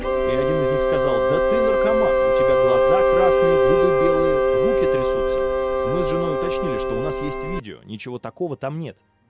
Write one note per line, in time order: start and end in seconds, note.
0.00 7.60 C4
0.00 7.60 G4
0.00 7.60 C5
0.00 7.60 E5